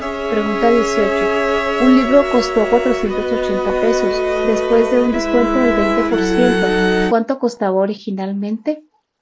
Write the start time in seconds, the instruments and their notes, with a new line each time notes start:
0.00 cello C#4, viola G#4, violin C#5 E5
2.03 cello A#3, viola F#4
3.07 cello B3, violin B4 D#5
4.08 cello A3
5.09 cello G#3, viola E4, violin E5
6.11 cello F#3, violin A4 F#5
6.62 viola D#4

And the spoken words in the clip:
Pregunta 18. Un libro costó 480 pesos. Después de un descuento del 20%, ¿cuánto costaba originalmente?